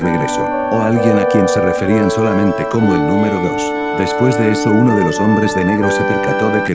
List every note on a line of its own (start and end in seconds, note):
0.00 0.91 B3
0.00 0.92 D4
0.00 0.47 B4
0.00 2.77 G5
0.49 0.95 C#5
0.91 1.83 A#3
0.91 1.85 B3
0.91 1.82 D5
1.82 2.78 A3
1.82 2.78 E4
1.82 2.75 C#5
2.77 6.68 D4
2.77 4.85 D4
2.77 5.77 A4
2.77 4.85 F#5
4.85 5.77 F#3
4.85 5.79 A5
5.77 6.68 G3
5.77 6.68 B4
5.77 6.68 G5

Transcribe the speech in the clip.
regreso, o alguien a quien se referían solamente como el número 2. Después de eso uno de los hombres de negro se percató de que